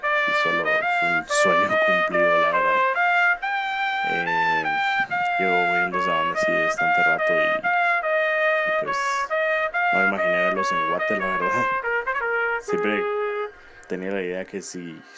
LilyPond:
\new Staff \with { instrumentName = "trumpet" } { \time 4/4 \tempo 4 = 142 d''4. dis''8 f''4 d''4 | dis''4 d''4 c''4 f''4 | g''2 a''4 g''4 | f''2 cis''4 dis''4 |
f''4 dis''4 f''4 dis''4~ | dis''4 cis''4 dis''4 f''4 | dis''4 cis''4 dis''8 cis''8 c''4 | ais'8 c''16 cis''16 ais'4 gis'2 | }